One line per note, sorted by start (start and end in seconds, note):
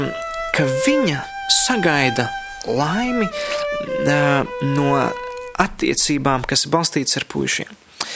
0.00 0.55 E5
0.55 1.10 C5
1.10 2.77 G5
2.78 3.06 F#5
3.06 3.31 E5
3.31 3.86 D5
3.86 4.42 C5
4.44 5.56 B4